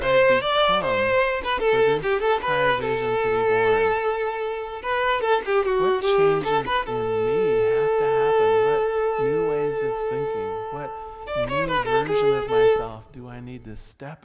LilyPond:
\new Staff \with { instrumentName = "violin" } { \time 4/4 \tempo 4 = 149 c''4 d''4 c''4. b'8 | a'4 g'8 a'8 b'4 a'4~ | a'1 | b'4 a'8 g'8 fis'4 g'4 |
a'8 b'8 a'2.~ | a'1~ | a'1 | d''8 cis''8 b'8 a'8 gis'4 a'4 | }